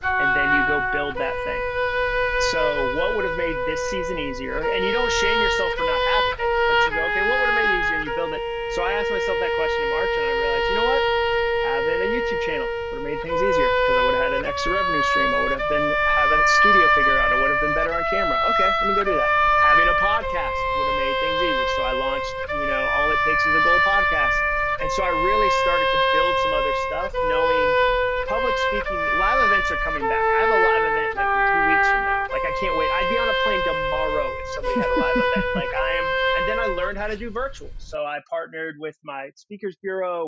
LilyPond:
\new Staff \with { instrumentName = "oboe" } { \time 4/4 \tempo 4 = 52 fis'4 b'2. | ais'4 b'8 ais'8 gis'4 ais'4~ | ais'2.~ ais'8 b'8~ | b'8 cis''4 d''2 e''8~ |
e''8 d''4 c''2 d''8~ | d''4. c''2 b'8~ | b'8 c''8 d''4 a'4 g'4 | c''2 b'4 c''4 | }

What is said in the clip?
And then you go build that thing. So, what would have made this season easier? And you don't shame yourself for not having it, but you go, okay, what would have made it easier? And you build it. So, I asked myself that question in March and I realized, you know what? Having a YouTube channel would have made things easier because I would have had an extra revenue stream. I would have been have a studio figured out. I would have been better on camera. Okay, let me go do that. Having a podcast would have made things easier. So I launched, you know, all it takes is a goal podcast. And so I really started to build some other stuff, knowing public speaking live events are coming back. I have a live event like in two weeks from now. Like i can't wait. I'd be on a plane tomorrow if somebody had a live event. Like i am and then i learned how to do virtual. So i partnered with my speakers bureau.